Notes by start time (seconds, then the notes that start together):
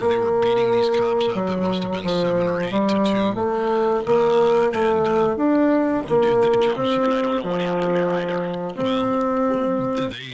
0.00 A#3
1.34 F#3
2.03 F3
2.70 G3
3.35 A3
4.05 A#3
4.72 A3
5.36 D4
6.08 A#3
6.75 C4
7.43 F3
8.75 C4